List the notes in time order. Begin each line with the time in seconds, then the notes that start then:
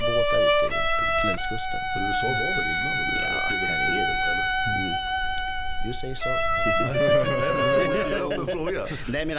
0.00 D5
0.70 E5
1.37 F#5
6.20 E5
6.93 D5
7.23 C#5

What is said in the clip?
båtar ute på gränskusten. För USA var väl inblandade i den Ja, här historien, eller? Mm. You say so. Nej, men fråga, jag har en fråga. Nej men